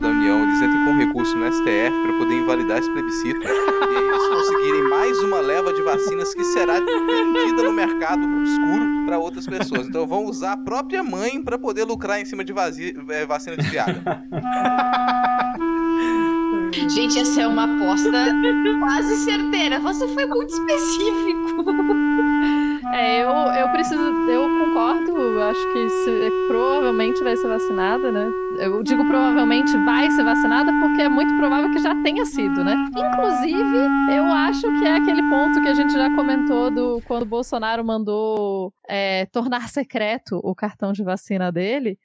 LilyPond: \new Staff \with { instrumentName = "clarinet" } { \time 4/4 \tempo 4 = 52 d'4 e'2 g'4~ | g'4. f'8 e'4 d'4 | c'1~ | c'8 b4 e'4 d'4.~ |
d'4.~ d'16 e'4 d'4 b16~ | b8. e'4 fis'2~ fis'16~ | fis'4 d'2. | cis'8 b8 cis'4 d'2 | }